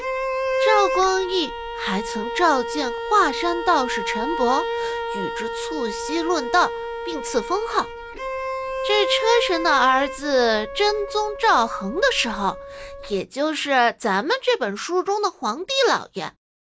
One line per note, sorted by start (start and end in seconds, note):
0.00 1.02 C5
1.03 8.15 A#4
8.17 10.20 C5
10.20 13.22 C#5